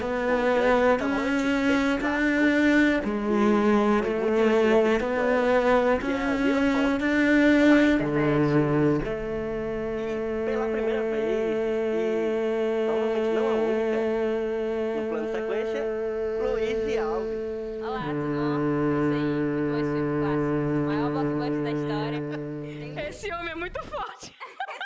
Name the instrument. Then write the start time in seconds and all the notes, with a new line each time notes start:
cello
0.00 B3
0.99 C#4
2.00 D4
3.04 G#3
4.03 A3
5.00 B3
6.01 C#4
7.00 D4
8.00 D3
9.04 A3
18.00 D3